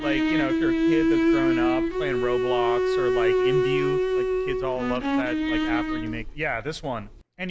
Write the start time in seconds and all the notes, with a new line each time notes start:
0.00 D#4
0.48 E4
1.90 F#4
4.77 B3
5.01 C#4
5.24 D#4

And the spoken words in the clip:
Like, you know, if you're a kid that's growing up playing Roblox or like IMVU, like the kids all love that like app where you make yeah, this one and